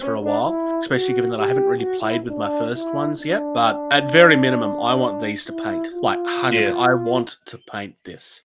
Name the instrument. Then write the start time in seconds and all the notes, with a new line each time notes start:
horn
0.00 C#4
0.22 D4
0.44 E4
0.92 F#4
1.36 G4
1.78 F#4
2.00 E4
2.27 D4
2.71 E4
3.18 D4
5.45 E4
5.91 F4